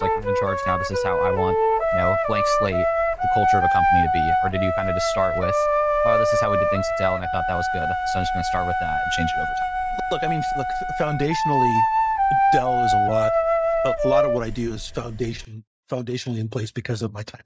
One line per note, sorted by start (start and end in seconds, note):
0.00 0.22 A4
0.23 0.45 B4
0.45 0.90 C#5
0.91 1.36 B4
1.36 1.79 A4
1.79 2.23 E5
2.23 2.68 D5
2.71 3.16 E5
3.17 3.60 F#5
3.60 4.04 G5
4.04 4.49 F#5
4.52 5.41 E5
5.41 6.74 D5
6.74 7.19 E5
7.21 11.27 F#5
11.28 12.17 A5
12.17 12.62 G5
12.63 13.08 F#5
13.08 13.97 E5
13.97 14.42 D5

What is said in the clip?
Like I'm in charge now. This is how I want, you know, blank slate, the culture of a company to be. Or did you kind of just start with, oh, this is how we did things at Dell. And I thought that was good. So I'm just going to start with that and change it over time. Look, I mean, look, foundationally, Dell is a lot, a lot of what I do is foundation foundationally in place because of my time